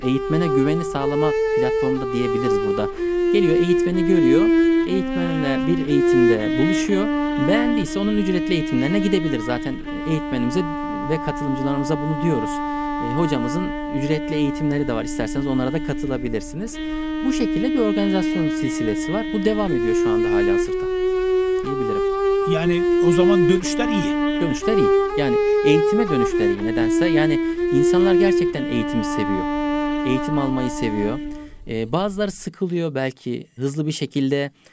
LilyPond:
\new Staff \with { instrumentName = "viola" } { \time 4/4 \tempo 4 = 61 g'4 a'4 g'4 f'4 | e'4 c'4 f'8 dis'8 d'4 | dis'2 d'2~ | d'1~ |
d'4 dis'2. | f'4 fis'4 g'4 f'4 | d'4 g'8 gis'4 g'16 f'16 e'4 | f'4 d'2. | }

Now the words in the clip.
Eğitmene güveni sağlama platformunda diyebiliriz burada. Geliyor eğitmeni görüyor. Eğitmenle bir eğitimde buluşuyor. Beğendiyse onun ücretli eğitimlerine gidebilir. Zaten eğitmenimize ve katılımcılarımıza bunu diyoruz. E, hocamızın ücretli eğitimleri de var. İsterseniz onlara da katılabilirsiniz. Bu şekilde bir organizasyon silsilesi var. Bu devam ediyor şu anda hali hazırda diyebilirim. Yani o zaman dönüşler iyi. Dönüşler iyi. Yani eğitime dönüşler iyi nedense. Yani insanlar gerçekten eğitimi seviyor. Eğitim almayı seviyor. E, bazıları sıkılıyor belki hızlı bir şekilde